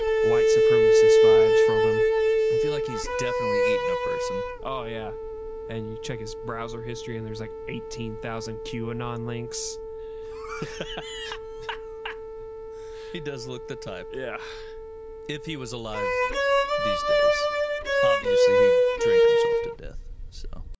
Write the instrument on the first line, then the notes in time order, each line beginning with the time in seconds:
violin
0.00 A4
3.06 B4
4.57 A4
15.93 B4
16.34 C#5
16.68 D5
17.85 C#5
18.24 B4
18.97 A#4